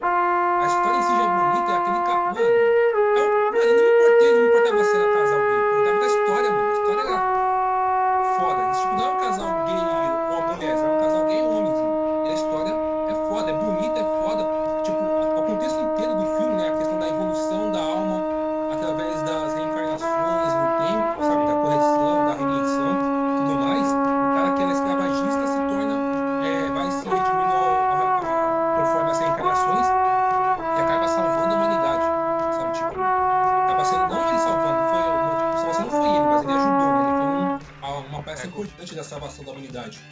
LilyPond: \new Staff \with { instrumentName = "trombone" } { \time 4/4 \tempo 4 = 51 f'2 ais'8 gis'8 ais'4 | gis'2 fis'2 | e'4 dis'2.~ | dis'1~ |
dis'4 e'4 d'4 cis'4~ | cis'2. fis'4 | e'4 fis'4 e'2 | fis'4 e'4. d'8 cis'4 | }